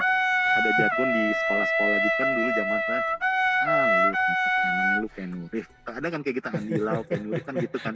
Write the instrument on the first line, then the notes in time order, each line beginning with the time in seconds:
trumpet
0.00 F#5
0.91 E5
3.20 F#5
3.66 E5
4.13 F#5